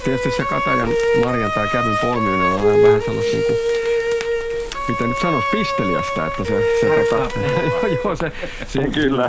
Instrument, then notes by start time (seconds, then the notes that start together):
viola
0.00 B4
0.41 C#5
0.86 A#4
1.28 D#5
2.15 C#5
2.58 G#4
2.99 A#4
4.73 C#5
6.44 A#4
7.28 B4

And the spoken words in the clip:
tietysti se katajan marjan tai kävyn poiminen on aina vähän sellaista niin kuin miten nyt sanoisi, pisteliästä, että se, se, tota, joo, joo, se, se Kyllä.